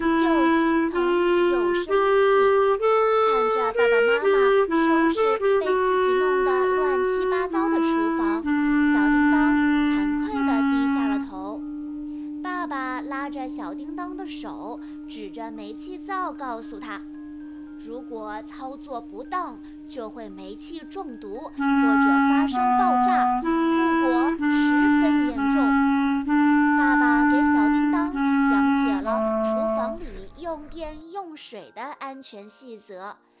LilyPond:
\new Staff \with { instrumentName = "clarinet" } { \time 4/4 \tempo 4 = 64 e'4 f'4 g'4 a'4 | ais'8 g'8 e'8 a'16 g'16 fis'2 | e'4 d'2 cis'4 | d'1~ |
d'1~ | d'2. cis'4 | b4 e'4 d'4 cis'4 | d'2 cis'4 a4 | }